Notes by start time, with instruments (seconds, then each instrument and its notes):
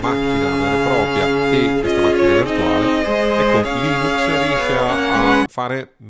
0.00 cello C#3, viola C#4, violin G#4 F5
1.83 cello C#4, viola F4, violin D#5
2.15 violin C#5
2.43 cello C4, viola D#4, violin D#5
3.03 cello G#3, viola G#4, violin C5
3.63 cello C#4, violin C#5 F5
4.58 cello B3
4.86 cello A#3, viola C#4, violin F#5
5.14 cello G#3, violin B4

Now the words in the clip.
macchina vera e propria e questa macchina virtuale, ecco, Linux riesce a, a fare